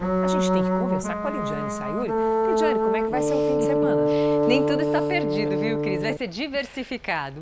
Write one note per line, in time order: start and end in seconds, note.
0.00 1.03 F#3
1.03 2.06 G#3
2.06 3.10 A3
3.10 6.17 D3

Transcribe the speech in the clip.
A gente tem que conversar com a Lidiane Sayuri. Lidiane, como é que vai ser o fim de semana? Nem tudo está perdido, viu, Cris? Vai ser diversificado.